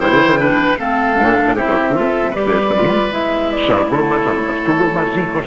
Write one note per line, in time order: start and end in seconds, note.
0.00 0.77 E3
0.00 0.37 E4
0.00 0.39 C5
0.00 0.78 G5
0.37 0.76 D4
0.37 0.78 B4
0.78 1.55 A3
0.78 1.17 C4
0.78 1.55 A4
0.78 1.56 F5
1.18 1.57 D4
1.55 2.33 C4
1.55 1.92 E4
1.55 1.94 G4
1.55 2.35 E5
1.92 2.31 F4
1.92 2.30 A4
2.30 3.11 G3
2.30 2.72 G4
2.30 3.86 B4
2.30 3.12 D5
2.74 3.10 F4
3.10 3.89 G#3
3.10 5.44 E4
3.10 3.51 E5
3.51 3.90 D5
3.91 5.45 A3
3.91 5.45 A4
3.91 5.45 C#5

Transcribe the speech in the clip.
Teresa de Jesús, monje de clausura, como ustedes también, salvó más almas, tuvo más hijos